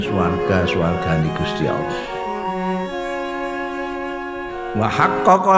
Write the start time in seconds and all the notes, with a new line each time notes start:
0.00 C#3 F4 G#4 C#5
0.40 B3
0.83 A#3 F#4 C#5 F#5
1.23 G#3 D#5 G#5
1.62 C#4 F4 C#5
1.84 B3
2.04 A#3 F#4 A#5
2.25 G#3
2.45 F#3
2.85 C#4 F4 G#5
4.50 A#3 F#5
4.88 C4 D#4 G#4